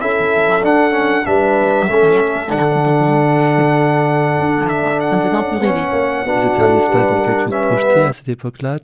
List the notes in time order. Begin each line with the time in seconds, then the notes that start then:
0.00 C#4 E4 A4 E5
0.61 D4 F#5
0.90 C#4
1.25 G3 D4 B4 E5
1.89 A3 C#4 A4
2.47 D3 D4 F#5
4.39 D4
4.68 E5
5.00 F#5
5.33 C#4
5.60 B3 C#4 C#5
5.91 A#3
6.24 B3 D4 F#4
6.57 A3
6.87 G3 B4
7.17 A#4
7.49 C#4 B4 E5
7.82 B3